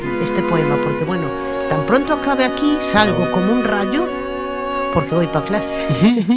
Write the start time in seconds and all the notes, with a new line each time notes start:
0.00 G#3 B3 F4 B4
1.03 A#3 C#4 F#4 C#5
2.04 B3 D#5
3.06 B3
4.06 C#4 C#5
5.08 A#3 D#5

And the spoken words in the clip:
este poema porque bueno, tan pronto acabe aquí salgo como un rayo porque voy para clase.